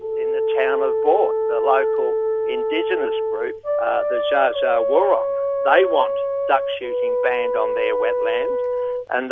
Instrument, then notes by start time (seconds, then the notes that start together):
horn
0.00 A4
3.63 D5
4.53 C#5
6.81 B4